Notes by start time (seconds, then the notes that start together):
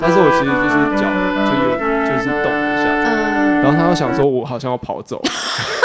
0.00 E3 E4 G4 B4
0.42 B3 D4 F#4 D5
0.67 A3
0.90 G3 B4
1.12 F#3
1.34 G3 E5
1.56 E3
1.78 A3 C#4 A4
2.23 D3 D4 F#5
3.32 D4
4.02 C#4 E4